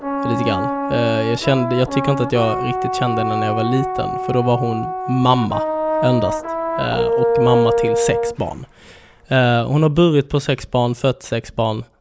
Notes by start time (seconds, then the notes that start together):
0.00 C#4
1.41 E4
1.87 C#4
2.34 F#4
5.49 D#4
6.43 E4
6.94 A#3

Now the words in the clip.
Lite grann. Eh, Jag, kände, jag tycker inte att jag riktigt kände henne när jag var liten, för då var hon mamma endast. Och mamma till sex barn. Eh, hon har burit på sex barn, fött sex barn